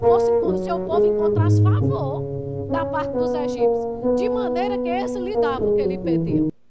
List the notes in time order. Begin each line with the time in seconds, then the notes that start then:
0.02 A#3
0.45 F#3
0.91 G#3
1.35 G#2
1.80 C#3
2.69 C#4
3.13 B3
3.58 A#3
4.02 B3
5.34 A#3
5.59 G#3
5.82 F#3
6.04 E3
6.29 D#3